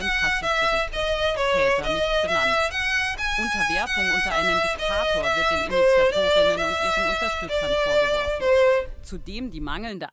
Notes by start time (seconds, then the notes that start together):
0.00 F#5
0.42 E5
0.92 D#5
1.36 C#5
1.83 D#5
2.27 E5
2.70 F#5
3.18 G#5
3.86 F#5
4.30 E5
4.79 D#5
5.23 E5
5.70 C5
6.12 D5
6.56 E5
7.49 D5
8.40 C5